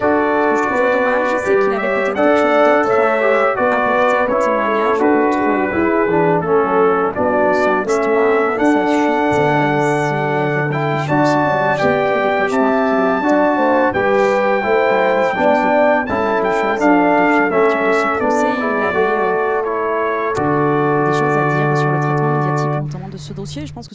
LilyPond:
<<
  \new Staff \with { instrumentName = "trumpet" } { \time 4/4 \tempo 4 = 84 d''2~ d''8 e''8 fis''4 | e''4 d''4 cis''4 b'4~ | b'4 a'4 d''4 e''4 | fis''2. g''8 a''8~ |
a''8 g''4 a''2 g''8~ | g''2~ g''8 a''8 g''8 f''8~ | f''8 e''4 d''2 cis''8~ | cis''8 d''2.~ d''8 | }
  \new Staff \with { instrumentName = "horn" } { \time 4/4 a'4 b'4. cis''8 d''4 | cis''4 b'4. a'4 gis'16 fis'16 | gis'4 a'4 fis'4 a'4~ | a'2.~ a'8 d''8~ |
d''4. e''4 d''8 c''8 b'8~ | b'8 c''4 d''4 a'4.~ | a'2 gis'8 a'4.~ | a'1 | }
  \new Staff \with { instrumentName = "trombone" } { \time 4/4 fis'2 g'4 a'4~ | a'8 g'8 fis'4 e'4 fis'4 | e'8 d'8 cis'4 d'4 cis'4 | d'2. e'8 fis'8~ |
fis'8 g'2 fis'4 g'8~ | g'8 e'4 d'4 e'4 d'8~ | d'8 cis'4 d'8 e'8 fis'4 e'8~ | e'8 fis'2.~ fis'8 | }
  \new Staff \with { instrumentName = "tuba" } { \time 4/4 d'4 b4 g4 d'4 | a4 b4 cis'4 d'4 | e'8 e8 a4 b4 a4 | d'4 d2~ d8 d'8 |
cis'8 b4 c'4 d'4 g8~ | g8 a4 b4 cis'4 d'8~ | d'8 a4 b4 a4.~ | a8 d2.~ d8 | }
>>